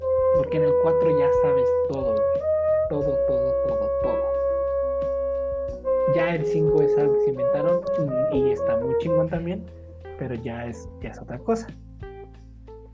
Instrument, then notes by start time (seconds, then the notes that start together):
horn
0.00 C5
0.45 B4
1.94 C#5
2.40 D#5
2.92 C#5
5.83 C5
6.37 G#4
7.35 C#5
7.57 C5
7.82 C#5
8.07 D#5
8.32 G#4
8.56 C#5
8.81 A#4
9.05 C5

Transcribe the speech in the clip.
Porque en el 4 ya sabes todo, güey. Todo, todo, todo, todo. Ya el 5 es algo que se inventaron y está muy chingón también, pero ya es, ya es otra cosa.